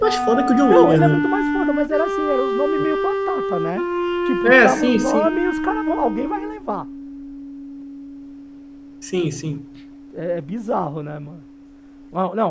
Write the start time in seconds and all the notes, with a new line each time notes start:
0.02 B3
0.95 D4
1.89 G4
3.73 F4
4.69 D#4
6.55 C#4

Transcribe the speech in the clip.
mais foda que o John Não, Williams. ele é né? muito mais foda, mas era assim, eram os nomes meio batata, né? Tipo, é, sim, os nomes e os caras vão. Alguém vai levar. Sim, sim. É, é bizarro, né, mano? Não,